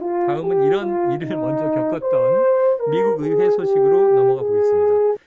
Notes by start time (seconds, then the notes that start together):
0.00 F4
0.42 G4
0.80 F4
1.20 D#4
2.01 C5
2.79 A#4
3.21 G#4
3.59 G4
4.37 G#4